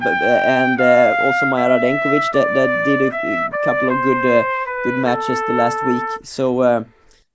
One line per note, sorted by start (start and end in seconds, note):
0.00 0.77 G5
0.77 1.55 F5
1.56 2.33 E5
2.33 3.11 D5
3.11 3.50 E5
3.51 3.89 D5
3.89 4.66 C5
4.66 5.05 B4
5.05 6.22 A4